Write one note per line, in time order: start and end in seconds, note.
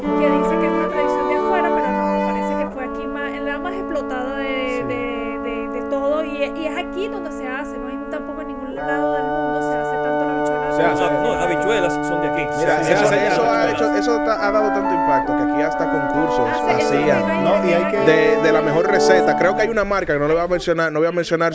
0.00 0.92 F#3
0.00 0.91 A3
0.00 0.45 D4
0.00 1.82 D5
0.48 0.89 E4
0.89 1.36 B3
0.89 2.70 D4
0.89 1.79 F#4
1.36 1.81 A3
1.80 2.74 G3
1.80 2.69 B4
1.80 8.76 E5
2.69 8.76 A3
2.69 8.76 C#4
2.69 16.13 A4
8.76 13.45 D3
8.76 14.34 D4
8.76 14.35 F#5
13.45 14.34 D4
14.34 15.25 C#4
14.34 15.24 E4
14.34 14.57 E5
14.58 14.80 G5
14.83 15.24 A5
15.24 15.70 D4
15.24 17.92 D4
15.24 17.03 F#5
15.71 16.13 C#4
16.13 16.58 B3
16.13 17.92 B4
16.61 17.03 A3
17.03 17.93 G3
17.03 18.80 E5
17.92 18.83 A3
17.92 18.80 C#4
17.92 19.71 A4
18.80 19.73 D3
18.80 19.70 A3
18.80 19.69 F#5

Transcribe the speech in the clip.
que dice que es una tradición de afuera, pero no, aparece que fue aquí más, la más explotada de, Sí. de, de- de todo, y, y es aquí donde se hace, no hay tampoco en ningún lado del mundo se hace tanto la bichuela. Se como hace. Ah, no, habichuelas son de aquí. Mira, eso, hace eso allá, ha, hecho, eso ta- ha dado tanto impacto que aquí hasta concursos Hace- es que hacían No, y hay que- de, de la hay mejor receta. Creo que hay una marca que no le voy a mencionar, no voy a mencionar